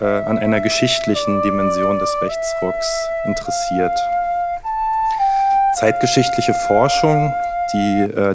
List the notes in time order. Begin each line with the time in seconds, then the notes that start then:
0.00 E5
1.14 D5
2.28 E5
3.44 F5
4.63 A5
5.18 G5
5.75 F5